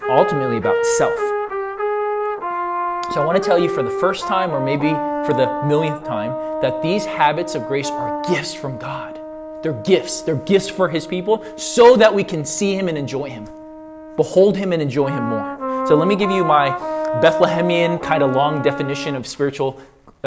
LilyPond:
\new Staff \with { instrumentName = "trombone" } { \time 4/4 \tempo 4 = 100 gis'4 ais'4 gis'8 g'8 gis'4 | f'4. g'16 gis'16 g'4 f'8 dis'8 | d'2 dis'2~ | dis'4 d'4 dis'2~ |
dis'1~ | dis'1~ | dis'4 cis'4 c'4 f'4 | dis'2 cis'2 | }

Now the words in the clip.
ultimately about self. So I want to tell you for the first time, or maybe for the millionth time, that these habits of grace are gifts from God. They're gifts. They're gifts for His people so that we can see Him and enjoy Him behold him and enjoy him more. So let me give you my Bethlehemian kind of long definition of spiritual uh,